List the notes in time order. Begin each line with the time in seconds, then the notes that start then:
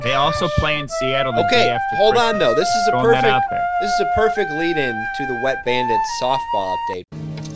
0.00 D5
0.89 E5
1.30 F5
1.73 G5
2.18 D#5
2.59 F5
3.06 G5
3.47 F5
4.34 G5
5.65 A5
6.08 A#5